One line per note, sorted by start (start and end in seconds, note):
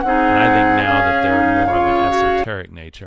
0.00 0.85 C4
0.00 0.84 D#4
0.00 0.81 F#5
0.07 1.67 G#4
0.84 1.24 C#4
0.84 1.66 C#4
0.84 2.44 F5
1.27 1.67 D#4
1.66 2.44 C#3
1.66 2.07 F4
1.66 2.44 C#5
2.07 2.44 F#4